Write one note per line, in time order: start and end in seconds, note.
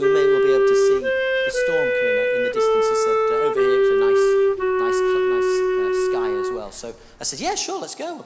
0.00 1.01 G4
1.01 1.52 C5
1.53 2.53 B4
2.53 3.55 A4
3.55 4.56 G4
4.57 6.60 F#4